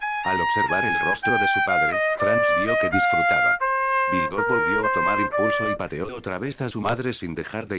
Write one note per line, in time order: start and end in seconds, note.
0.00 0.24 G#5
0.24 0.68 A#5
0.68 1.17 G#5
1.22 1.68 G5
1.68 1.92 F5
1.92 2.16 D#5
2.19 2.66 D5
2.66 2.90 D#5
2.91 3.60 F5
3.60 4.32 C5
4.36 4.83 A#4
4.83 5.31 C5
5.31 5.80 D5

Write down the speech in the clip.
Al observar el rostro de su padre, Franz vio que disfrutaba. Bilbot volvió a tomar impulso y pateó otra vez a su madre sin dejar de